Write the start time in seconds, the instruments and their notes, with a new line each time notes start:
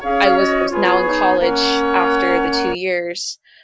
0.00 bassoon C#4, clarinet G#4, oboe C#5, flute F5
0.37 clarinet F#4, flute D#5
0.67 bassoon B3, clarinet F4, oboe G#4, flute C#5
1.04 clarinet D#4
1.39 bassoon A#3, clarinet C#4, oboe C#5, flute F#5